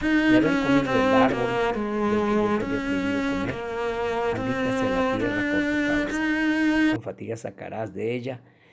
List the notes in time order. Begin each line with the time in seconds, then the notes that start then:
0.01 D#4
0.42 C#4
0.85 C4
1.31 A#3
1.74 G#3
2.60 C#4
3.49 A#3
4.36 C4
5.20 D4
6.09 D#4